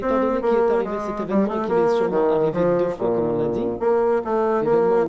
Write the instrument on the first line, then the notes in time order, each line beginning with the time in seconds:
bassoon
0.01 C4
0.41 A#3
0.83 G#3
1.29 G3
1.48 A3
1.68 A#3
2.10 D#3
2.52 F3
2.98 A#2
3.79 A#3
4.24 A3
4.64 A#3